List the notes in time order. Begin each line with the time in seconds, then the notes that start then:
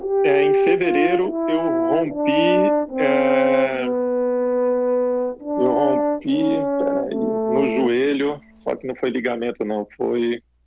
0.00 G4
0.80 F4
1.24 E4
2.09 D4
2.88 C4
3.72 B3
5.39 D4
6.27 C#4
7.08 A3